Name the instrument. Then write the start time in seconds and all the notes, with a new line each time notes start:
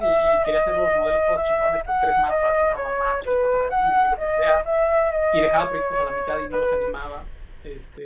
flute
0.00 E5
0.44 D#5
1.36 E5
1.86 F#5
2.28 D#5
2.76 C#5
3.25 B4
3.70 F#5
4.17 D#5
4.64 E5
5.11 D#5
5.57 C#5
6.50 B4